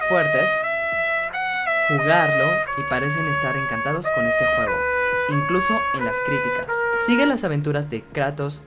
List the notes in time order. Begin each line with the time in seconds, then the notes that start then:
0.00 D#5
0.63 E5
1.33 F#5
1.66 E5
1.98 D#5
2.66 C#5
4.04 D#5
4.67 B4
5.31 C#5
5.99 B4
6.68 A#4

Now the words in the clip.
fuertes jugarlo y parecen estar encantados con este juego, incluso en las críticas. Siguen las aventuras de Kratos